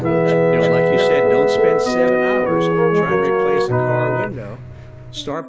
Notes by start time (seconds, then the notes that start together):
0.00 E3 B3 G#4 E5
0.90 F#3
1.23 G#3
1.56 A3
1.84 B3 F#4 D#5
2.45 E3 G#4 C#5
2.75 A#3
2.90 G#3
3.06 F#3 A#3 F#4
3.68 B2 D#4 B4